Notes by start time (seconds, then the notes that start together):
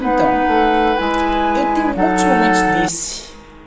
0.00 B3 D#4 B4 F#5
0.47 A3
0.97 G#3 E4 G#5
1.95 F#3 D#4 A4 F#5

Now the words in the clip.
Então, eu tenho muitos momentos desse,